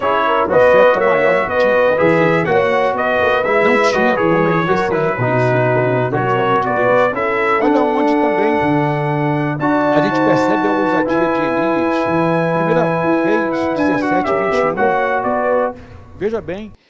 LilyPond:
<<
  \new Staff \with { instrumentName = "trumpet" } { \time 4/4 \tempo 4 = 122 cis''4 dis''4 e''4 dis''4 | e''4 fis''4 dis''4 e''4 | dis''8 cis''4. b'2~ | b'8 cis''4 d''4 e''4 fis''8~ |
fis''2.~ fis''8 a''8~ | a''2~ a''8 gis''4.~ | gis''2.~ gis''8 fis''8 | gis''8 fis''8 e''4 fis''4 d''4 | }
  \new Staff \with { instrumentName = "horn" } { \time 4/4 gis'8 ais'8 b'4 cis''4 b'4~ | b'4 cis''4 b'2~ | b'4. ais'4 fis'4.~ | fis'8 ais'4 b'4 a'4.~ |
a'2.~ a'8 d''8~ | d''8 c''4 b'2~ b'8~ | b'1~ | b'4 ais'8 b'8 cis''4 b'4 | }
  \new Staff \with { instrumentName = "trombone" } { \time 4/4 e'4 fis'2. | gis'4 fis'2 e'4 | fis'8 gis'4 fis'8 e'8 dis'4.~ | dis'8 fis'2 e'4 d'8~ |
d'2.~ d'8 fis'8~ | fis'2~ fis'8 e'4.~ | e'1~ | e'8 fis'8 g'4 fis'2 | }
  \new Staff \with { instrumentName = "tuba" } { \time 4/4 cis'4 b4 ais4 b4 | e4 ais4 b8 ais8 gis4 | fis8 e4 fis4 b,4.~ | b,8 fis4 b4 cis'4 d'8~ |
d'4. d2 d'8~ | d'8 dis'2 e'4.~ | e'8 e2 e'4. | d'4 cis'8 b8 ais4 b4 | }
>>